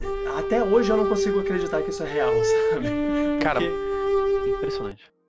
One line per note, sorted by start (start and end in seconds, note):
0.03 2.09 G4
2.09 2.79 A4
2.81 3.51 D4
3.52 4.92 G4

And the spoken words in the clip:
Até hoje eu não consigo acreditar que isso é real, sabe? Porque, Cara, Impressionante.